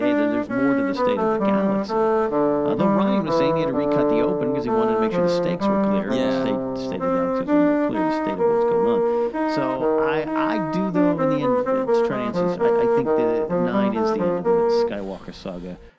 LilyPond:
\new Staff \with { instrumentName = "bassoon" } { \time 4/4 \tempo 4 = 129 d'4 cis'4 b8 a8 g4 | a4 d4 g4 e4 | d2 a4 f4 | g4 c2 c'4 |
d'4 dis'4 ais2 | dis'4 dis4 dis'4. d'8 | c'8 b8 c'8 ais8 gis8 f8 ais4 | dis4 f8 g8 a8 f8 ais4 | }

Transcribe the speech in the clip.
hey, there, there's more to the state of the galaxy. Uh, though Rian was saying he had to recut the open because he wanted to make sure the stakes were clear. and Yeah. the state, the state of the galaxy was a little more clear, the state of what's going on. So I, I do though in the end uh, to try to answer this. I, I think that nine is the end of the Skywalker saga.